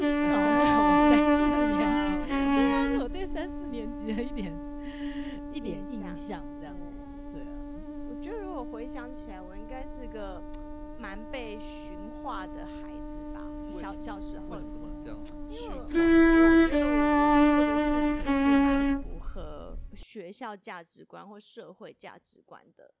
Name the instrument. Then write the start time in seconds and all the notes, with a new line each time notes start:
viola
0.00 D4
2.28 C#4
3.03 D4
15.95 E4
16.71 D4
18.25 C#4